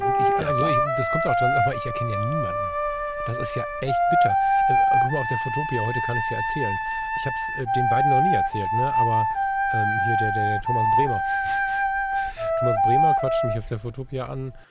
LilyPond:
\new Staff \with { instrumentName = "flute" } { \time 4/4 \tempo 4 = 141 g'4 d''4 e''4 f''4 | d''1~ | d''4 f''4 g''2 | a''1~ |
a''2 g''2 | a''2 g''2~ | g''4 a''4 g''2~ | g''4 e''4 g''4 e''4 | }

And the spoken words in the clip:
und ich, also ich, das kommt auch dran, aber ich erkenne ja niemanden. Das ist ja echt bitter. Äh, guck mal auf der Fotopia, heute kann ich es ja erzählen. Ich habe es äh, den beiden noch nie erzählt, ne? Aber ähm, hier der, der, der Thomas Bremer. Thomas Bremer quatscht mich auf der Fotopia an.